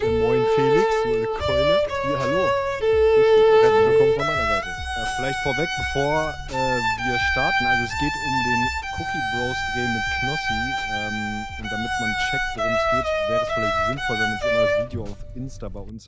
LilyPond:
\new Staff \with { instrumentName = "violin" } { \time 4/4 \tempo 4 = 129 a'2. d''4 | cis''2 a'2~ | a'4 e''4 fis''2~ | fis''2 a''4 g''4~ |
g''4 a''2 g''4~ | g''1~ | g''4 fis''2 e''4 | dis''4 e''4 fis''4 d''4 | }